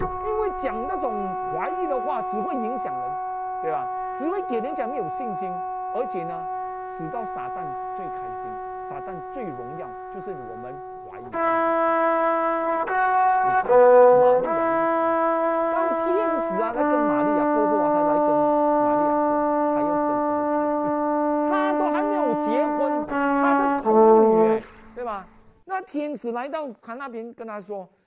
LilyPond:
\new Staff \with { instrumentName = "trombone" } { \time 4/4 \tempo 4 = 78 fis'1~ | fis'1~ | fis'1~ | fis'2~ fis'8. e'4~ e'16~ |
e'8. fis'4 b4 e'4~ e'16~ | e'4.~ e'16 d'2~ d'16~ | d'1~ | d'2 cis'4 a4 | }